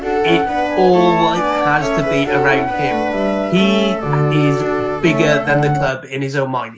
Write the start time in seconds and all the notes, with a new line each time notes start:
0.00 D4 F#4 A4 F#5
0.23 C#4 E4
0.45 B3 D4 B4
0.69 G#5
0.91 A3 E4 C#5 A5
1.33 B3 D4 D5 G#5
1.59 F#5
1.77 C#4 A4 C#5 E5
2.02 G#4 B4
2.23 D4 F#4 A4 F#5
2.47 C#4 E4
2.66 B3 D4 B4
2.89 A3
3.11 G3 E5
3.55 A3 C#4 A4
4.01 D3 F#4 D5
4.57 D4
5.01 A3 C#4 E5
5.44 D3 D4 F#5
5.69 C#4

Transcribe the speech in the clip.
it all has to be around him he is bigger than the club in his own mind.